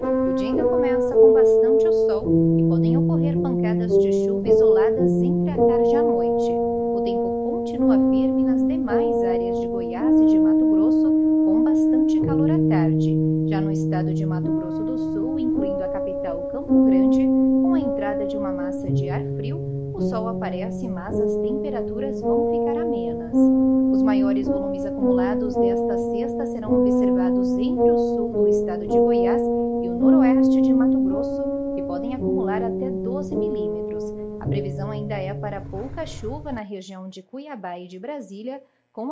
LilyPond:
\new Staff \with { instrumentName = "tuba" } { \time 4/4 \tempo 4 = 54 c'8 b8 a4 e4 f8 g8 | a8 f8 ais2 c'4 | ais4 dis'2 dis4~ | dis4 dis'4 cis'4 c'4 |
cis'4 cis4 fis4 gis4 | ais4 c'4 cis'8 b8 ais4 | b4 ais8 gis8 ais4 c'4 | cis'4 fis4 gis4 cis4 | }